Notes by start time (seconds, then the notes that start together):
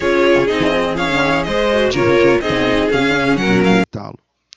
0.00 C#4 F4 G#4 C#5
0.47 C4 D#4 D#5
0.74 G#4
0.96 C#4 C#5 F5
1.43 G#3 C5 D#5
1.72 F#4
1.91 A#3 F4 A#4 C#5
2.41 C4 D#4 G#4 D#5
2.90 C#4 F5
3.36 F#3 A#4 F#5
3.64 F5